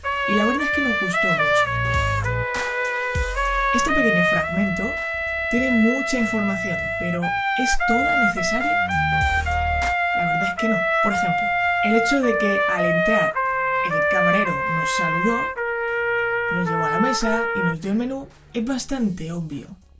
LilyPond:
\new Staff \with { instrumentName = "trumpet" } { \time 4/4 \tempo 4 = 108 cis''4 d''4 e''8 d''8 cis''4 | b'2 cis''4 dis''4 | e''1~ | e''4 g''4 f''4 e''8 f''8 |
g''4 f''2 e''4 | f''2 d''4 dis''4 | c''4 d''4 c''2 | ais'2 a'4 ais'4 | }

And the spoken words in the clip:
Y la verdad es que nos gustó mucho. Este pequeño fragmento tiene mucha información, pero ¿es toda necesaria? La verdad es que no. Por ejemplo, el hecho de que al entrar el camarero nos saludó, nos llevó a la mesa y nos dio el menú es bastante obvio.